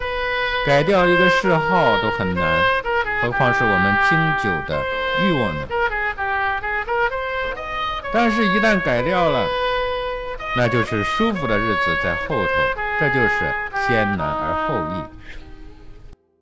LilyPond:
\new Staff \with { instrumentName = "oboe" } { \time 4/4 \tempo 4 = 127 b'2 c''4 ais'4~ | ais'4 c''4 ais'8 gis'8 g'4~ | g'2 c''2 | ais'8 gis'8 g'4 gis'8 ais'8 c''4 |
dis''4 cis''2 b'4~ | b'2 dis''8 cis''8 dis''4 | cis''2 c''4 gis'4~ | gis'4 g'4 dis'2 | }